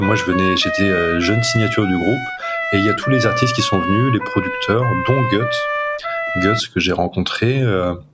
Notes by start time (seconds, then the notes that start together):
0.00 B4
0.30 C#5
0.60 D#5
1.20 E5
1.80 F#5
2.41 E5
3.02 D5
3.58 C#5
4.19 B4
4.80 C5
5.39 D5
6.03 E5